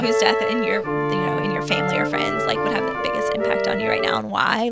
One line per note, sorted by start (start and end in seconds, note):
0.01 0.83 A3
0.01 0.84 A4
0.01 0.83 C#5
0.01 0.82 E5
0.82 1.88 D3
0.82 1.68 F4
0.82 1.67 A4
0.82 1.67 D5
1.67 2.11 A4
1.67 1.89 D5
1.67 2.11 F5
1.89 2.32 D4
1.89 2.11 C5
2.11 2.54 G4
2.11 2.32 A#4
2.11 2.54 E5
2.33 2.54 C#4
2.33 2.96 A4
2.54 2.74 D4
2.54 2.75 F4
2.54 3.39 D5
2.74 2.95 C4
2.74 2.94 E4
2.94 3.16 A#3
2.94 3.36 F4
2.94 3.81 D5
3.16 3.37 A3
3.37 3.78 G3
3.37 3.81 A#4
3.37 4.21 E5
3.78 4.20 A3
3.78 3.97 A4
3.78 4.21 C#5
3.97 4.18 G4